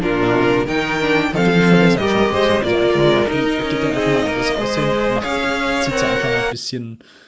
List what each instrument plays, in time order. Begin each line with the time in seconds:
0.00 cello A#2, viola D4, violin F4 A#4
0.65 cello D#3, viola D#4, violin A#4 G5
1.00 viola D4
1.32 cello F3, viola C4, violin A4 F5
1.97 cello G3, viola G4, violin A#4 D#5
2.28 cello G#3, violin C5
2.62 cello A#3, viola F4, violin A#4 D5
2.93 cello G#3
3.26 viola D#4, cello D#4, violin D#5
3.62 cello C#4
3.94 cello C4, violin G#4
4.24 cello A#3, violin A#4
4.56 cello G#3, viola G#4, violin C5
5.21 cello C#4, violin C#5 F5
5.89 cello C4, viola A#4, violin F#5
6.20 cello A#3